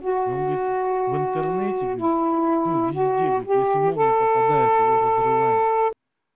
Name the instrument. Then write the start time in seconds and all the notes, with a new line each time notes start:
saxophone
0.00 F#4
1.96 E4
2.92 F#4
3.44 G4
3.95 A4